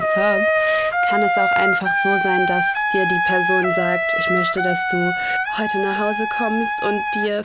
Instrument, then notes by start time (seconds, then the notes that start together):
trumpet
0.00 D#5
0.91 F5
1.83 G5
2.74 G#5
3.63 E5
4.56 F#5
5.45 G#5